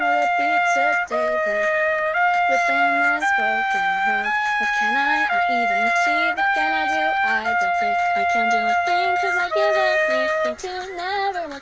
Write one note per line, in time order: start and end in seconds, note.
0.00 1.05 F5
1.11 2.13 D#5
2.13 3.19 F5
3.21 4.24 G5
4.24 5.29 G#5
5.29 6.34 F5
6.36 7.41 G5
7.44 9.50 F5
9.50 10.56 D#5